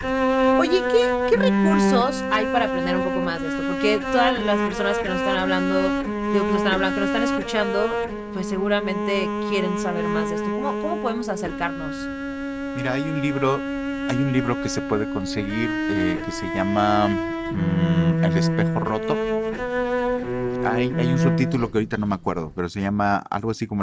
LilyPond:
\new Staff \with { instrumentName = "cello" } { \time 4/4 \tempo 4 = 89 c'4 b4 g4 c'4~ | c'4 cis'4 c'8 gis8 ais8 c'8 | cis'4 gis4 cis'4 ais4 | gis1~ |
gis4 cis'2.~ | cis'2. dis'4 | e'2 e2 | a4 b4 b,4 e4 | }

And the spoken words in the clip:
Oye, ¿qué, recursos hay para aprender un poco más de esto? Porque todas las personas que nos están hablando, digo que nos están hablando, que nos están escuchando, pues seguramente quieren saber más de esto. ¿Cómo, podemos acercarnos? Mira, hay un libro, hay un libro que se puede conseguir eh, que se llama mm, El espejo roto. Hay, hay un subtítulo que ahorita no me acuerdo, pero se llama algo así como